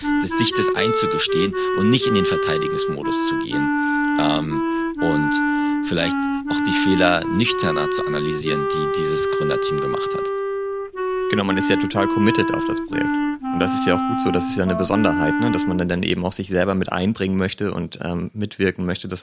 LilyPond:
\new Staff \with { instrumentName = "clarinet" } { \time 4/4 \tempo 4 = 121 d'8 e'8 fis'8 a'4 g'8 fis'4 | g'2 e'4 d'4~ | d'4 e'4 d'2 | cis'4 d'4. e'8 fis'4~ |
fis'4 g'2.~ | g'2 fis'4 d'4 | e'2 d'4 c'4~ | c'4. a8 d'2 | }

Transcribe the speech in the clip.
das, sich das einzugestehen und nicht in den Verteidigungsmodus zu gehen. Ähm, und vielleicht auch die Fehler nüchterner zu analysieren, die dieses Gründerteam gemacht hat. Genau, man ist ja total committed auf das Projekt. Und das ist ja auch gut so, das ist ja eine Besonderheit, ne? dass man dann eben auch sich selber mit einbringen möchte und ähm, mitwirken möchte, dass